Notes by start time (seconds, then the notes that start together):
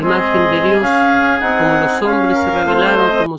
0.00 G#3 C4 G#4 D#5
0.80 C#4 F5
1.40 C4 D#4 F#5
2.05 C#4 F5
2.34 A#4
2.64 A3 C4 C5
2.96 F4 D#5
3.09 C4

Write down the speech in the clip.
imagen de Dios, como los hombres se rebelaron como